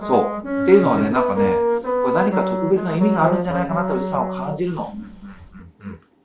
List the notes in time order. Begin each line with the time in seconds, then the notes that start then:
0.00 G#3
0.42 C#4
1.12 B3
1.34 A#3
1.83 B3
2.30 F#3
2.75 G#3
2.98 F#3
3.20 F3
3.48 C#3
3.68 F#3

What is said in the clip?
そう。っていうのはね、なんかね、これ何か特別な意味があるんじゃないかなっておじさんは感じるの。うんうんうんうん